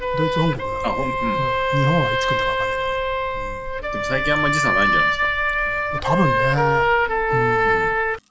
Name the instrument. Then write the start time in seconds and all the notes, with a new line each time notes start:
oboe
0.00 B4
0.58 C5
3.82 D5
6.03 C5
6.56 A#4
7.08 A4